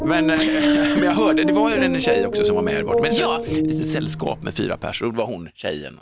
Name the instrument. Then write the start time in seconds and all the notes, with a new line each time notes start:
tuba
0.00 D#4
0.58 D4
1.15 D#4
1.42 D4
1.74 C4
2.03 A#3
2.31 G#3
2.89 A#3
3.47 D#3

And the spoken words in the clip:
Men, eh, men jag hörde, det var ju en tjej också som var med här borta. Men Ja. ett litet sällskap med fyra personer, det var hon tjejen.